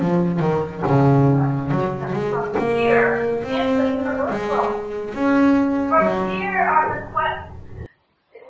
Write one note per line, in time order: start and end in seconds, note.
0.00 0.39 F3
0.39 0.82 D#3
0.86 1.71 C#3
1.71 2.13 F#3
2.13 2.56 G#3
2.58 3.43 A#3
3.43 4.29 C4
4.30 5.14 G#3
5.14 5.98 C#4
5.98 6.84 F#3